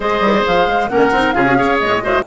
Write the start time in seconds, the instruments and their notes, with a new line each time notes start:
0.00 bassoon G#3, clarinet G#4, oboe C5, flute D#5
0.20 bassoon G3
0.46 bassoon F3, flute F5
0.66 bassoon G#3
0.88 bassoon A#3, clarinet C#4, oboe A#4, flute F#5
1.12 bassoon C4, clarinet D#4
1.32 bassoon C#4, clarinet F4, oboe G#4, flute F5
1.46 clarinet F#4
1.55 clarinet G#4, oboe C#5
1.79 bassoon G#3, flute D#5
2.02 clarinet F#4, oboe C5